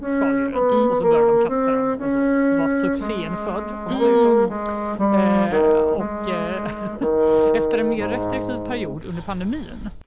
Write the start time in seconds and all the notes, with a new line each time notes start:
0.00 C#4
0.52 B3
1.01 A#3
1.48 C4
1.98 C#4
3.00 G#3
3.98 A#3
4.49 G#3
4.97 G3
5.50 D#3
5.98 G#3
7.00 D#3
7.97 G#2